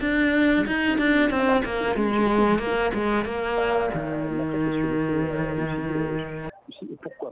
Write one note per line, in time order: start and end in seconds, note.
0.00 0.65 D4
0.66 0.98 D#4
0.98 1.30 D4
1.30 1.62 C4
1.65 1.95 A#3
1.95 2.58 G#3
2.58 2.91 A#3
2.93 3.24 G#3
3.24 3.90 A#3
3.94 6.50 D#3